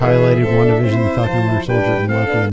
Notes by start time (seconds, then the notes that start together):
0.00 E3 B3 G#4 E5
0.40 A3 C4 A4
0.62 D4
0.82 C4 E4 C5
1.22 F3 F4 A5
1.45 E4
1.66 G3 D4 B4 G5
2.06 A3 C4 A4 F5
2.26 B3 D4